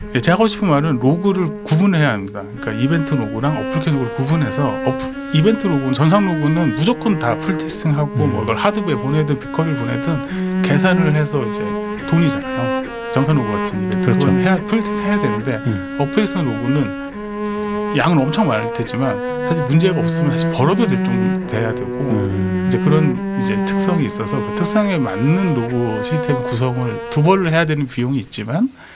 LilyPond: \new Staff \with { instrumentName = "cello" } { \time 4/4 \tempo 4 = 70 gis2. cis'4 | c'8 ais8 c'4 cis'4 dis'4 | dis4 gis2 cis'4 | fis4 gis4 cis'8 c'8 ais8 gis8 |
fis4 gis4 cis'2 | gis4 ais4 b4 e4 | fis4 b,4 fis4 g4 | gis4 ais4 b4 ais4 | }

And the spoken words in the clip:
예, 제가 하고 싶은 말은 로그를 구분해야 합니다. 그러니까 이벤트 로그랑 어플리케이션 로그를 구분해서 어플- 이벤트 로그는 정산 로그는 무조건 다 full text하고 뭐 이걸 Hadoop에 보내든 BigQuery를 보내든 계산을 해서 이제 돈이잖아요. 정산 로그 같은 이벤트 그렇죠. 그건 해야 full text 해야 되는데 어플리케이션 로그는 양은 엄청 많을 테지만 사실 문제가 없으면 사실 버려도 될 정도 돼야 되고 음. 이제 그런 이제 특성이 있어서 그 특성에 맞는 로그 시스템 구성을 두 번을 해야 되는 비용이 있지만